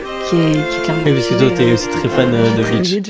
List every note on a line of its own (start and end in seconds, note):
0.00 0.26 C4
0.00 0.51 G4
0.00 1.07 C5
0.00 0.54 D#5
0.26 0.52 A#3
0.54 1.05 A3
0.54 1.57 F4
0.54 1.04 F5
1.04 2.05 A#3
1.04 1.79 A#4
1.04 1.56 D5
1.57 1.79 D#4
1.57 1.80 C5
1.79 2.05 D4
1.79 2.30 F4
1.79 2.06 A#4
2.05 2.31 A3
2.05 2.33 C4
2.05 2.34 C5
2.31 2.56 G3
2.31 2.83 A#3
2.31 2.58 A#4
2.31 2.59 D5
2.58 2.83 D#3
2.58 2.83 G4
2.58 2.83 D#5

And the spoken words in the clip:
qui est, qui est clairement. Oui, parce que toi, t'es hein. aussi très Ah, fan, euh, de très Bleach.